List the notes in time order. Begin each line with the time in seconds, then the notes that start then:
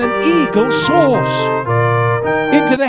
0.00 G3 G4 A#4 D5
0.28 F3
0.53 D#3 A#4
0.82 D3 F4
1.12 C3 D#4 C5
1.36 A4
1.65 A#2 F4 A#4 D5
2.22 D#3 D#4 G5
2.48 D4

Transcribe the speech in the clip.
an eagle soars into the